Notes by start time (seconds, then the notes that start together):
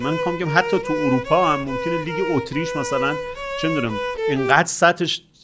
0.00 B4
0.43 A#4
0.83 B4
1.24 C#5
1.66 B4
2.05 A#4
2.51 B4
3.34 C#5
3.89 B4
4.16 A4
4.36 G4